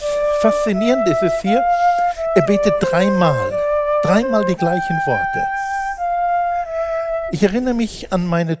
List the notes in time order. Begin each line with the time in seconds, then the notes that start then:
0.00 D5
0.72 E5
1.44 F5
2.15 E5
2.46 D5
2.81 C5
3.50 D5
4.21 C5
4.57 G5
5.97 F5
6.64 E5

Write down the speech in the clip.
Faszinierend ist es hier, er betet dreimal, dreimal die gleichen Worte. Ich erinnere mich an meine